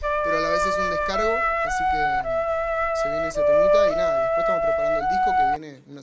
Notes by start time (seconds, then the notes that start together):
0.02 D5
1.12 E5
1.67 F#5
2.22 E5
3.34 D5
3.89 E5
5.00 F#5